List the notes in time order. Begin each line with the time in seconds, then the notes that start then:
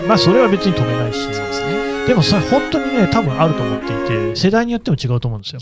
0.00 A#3 F4 A#4 C#5
0.53 C4 D#4 G#4 D#5
1.08 C#4 F5
1.92 F#5
2.17 C4 D#4 G#5
2.45 F#5
2.71 C#4 F5
3.27 G#3 C4 D#5
3.55 F#4
3.79 A#3 C#4 F4 C#5
4.10 G#3 F4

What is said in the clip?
まあ、それは別に止めないし。そうですね。でも、それ本当にね、多分あると思っていて、世代によっても違うと思うんですよ。